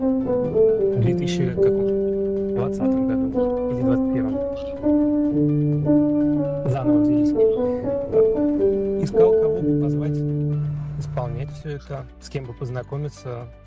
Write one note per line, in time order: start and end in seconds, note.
0.00 0.25 C4
0.25 0.50 B3
0.52 0.77 A3
0.77 1.03 G3
1.03 1.53 F3
1.56 2.79 G3
2.79 3.30 C4
3.34 3.81 B3
3.81 4.31 C4
4.31 4.82 C#4
4.82 5.31 D4
5.31 5.81 D3
5.85 6.36 D4
6.36 6.83 C#4
6.83 7.34 D4
7.35 7.56 A3
7.56 7.81 B3
7.83 8.08 C#4
8.12 8.34 A3
8.34 8.58 D4
8.58 9.08 G3
9.13 9.59 A3
9.59 10.60 D3